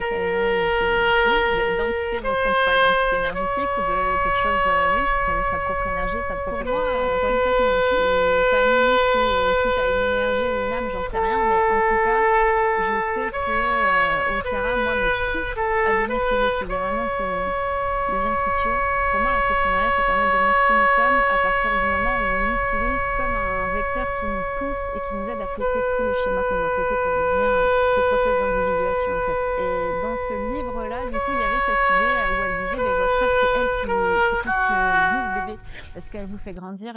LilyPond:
\new Staff \with { instrumentName = "oboe" } { \time 4/4 \tempo 4 = 54 ais'2 c''4 cis''4~ | cis''2 b'2~ | b'2 a'2 | cis''4 b'4 a'8 b'8 cis''4~ |
cis''1~ | cis''2. b'4~ | b'1 | cis''4. b'4 ais'8 fis'4 | }